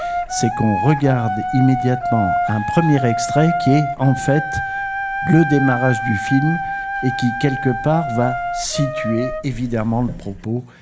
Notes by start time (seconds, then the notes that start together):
0.00 F5
0.27 F#5
0.50 G#5
1.02 F#5
2.01 F5
2.47 G#5
2.96 F5
4.00 G5
7.91 F5
8.70 D#5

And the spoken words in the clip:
c'est qu'on regarde immédiatement un premier extrait qui est en fait le démarrage du film et qui, quelque part, va situer évidemment le propos,